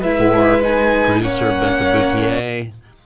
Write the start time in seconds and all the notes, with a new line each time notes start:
0.00 G#3 E4 B4 E5
0.62 D#4 G#5
1.21 A#3 C#4 C#5 F#5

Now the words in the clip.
For producer benta boutier